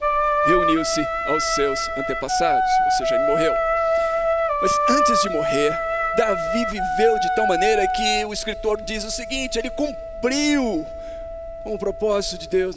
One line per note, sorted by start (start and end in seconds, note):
0.00 0.74 D5
0.74 2.24 E5
2.26 3.00 F#5
3.00 4.49 E5
4.49 5.23 D5
5.23 6.73 E5
6.75 8.25 F#5
8.25 12.74 E5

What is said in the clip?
reuniu-se aos seus antepassados, ou seja, ele morreu. Mas antes de morrer, Davi viveu de tal maneira que o escritor diz o seguinte: ele cumpriu com o propósito de Deus